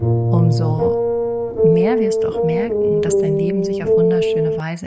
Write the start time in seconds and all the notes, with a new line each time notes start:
0.00 A#2
0.78 A#3
1.56 A3
2.34 A#3
2.67 G#3
3.07 G3
3.84 A3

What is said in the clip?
Umso mehr wirst du auch merken, dass dein Leben sich auf wunderschöne Weise